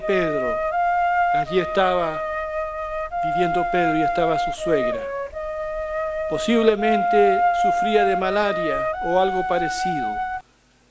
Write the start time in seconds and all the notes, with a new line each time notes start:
0.00 D#5
0.71 F5
1.45 D#5
3.10 F5
4.57 D#5
4.92 C#5
5.32 D#5
6.76 F5
8.21 D#5
8.93 F#5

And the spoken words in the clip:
Pedro. Allí estaba viviendo Pedro y estaba su suegra. Posiblemente sufría de malaria o algo parecido.